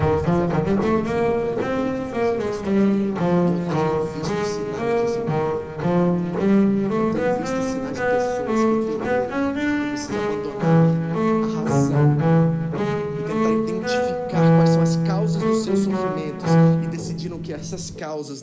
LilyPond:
\new Staff \with { instrumentName = "double bass" } { \time 4/4 \tempo 4 = 113 dis8 f8 dis16 g16 a8 ais4 c'4 | ais8 gis8 g4 f4 dis4 | gis4 ais4 dis4 f4 | g4 a8 b8 c'4 b4 |
a4 b8 cis'8 d'4 gis4 | e4 a4 cis8 d8 e4 | gis4 a4 b4 e4~ | e4 a8 g8 fis4 e4 | }